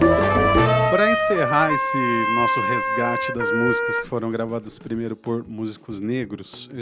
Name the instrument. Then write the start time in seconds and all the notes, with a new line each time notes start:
trumpet
0.00 D5
0.66 D#5
1.35 D5
1.69 C5
3.39 A#4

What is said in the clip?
Para encerrar esse nosso resgate das músicas que foram gravadas primeiro por músicos negros, eu